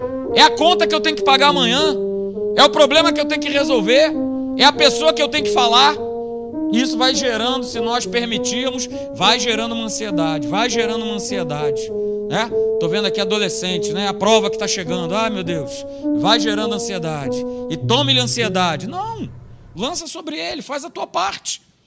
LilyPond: \new Staff \with { instrumentName = "tuba" } { \time 4/4 \tempo 4 = 101 c'8 ais8 gis4 g8 f8 g4 | gis4 d'4 dis'4 c'4 | ais4 gis4 ais4 dis'4 | cis'8 b8 ais8 fis8 b4 cis'8 b8 |
cis'4 d'4 ais4 b8 a8 | gis4 a2 gis4 | a4 b4 cis'4 d'4 | ais4 b4 b,4 fis4 | }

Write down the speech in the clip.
É a conta que eu tenho que pagar amanhã, é o problema que eu tenho que resolver, é a pessoa que eu tenho que falar. Isso vai gerando, se nós permitirmos, vai gerando uma ansiedade, vai gerando uma ansiedade. Né? Estou vendo aqui adolescente, né? a prova que está chegando, ai meu Deus, vai gerando ansiedade. E tome-lhe ansiedade. Não, lança sobre ele, faz a tua parte.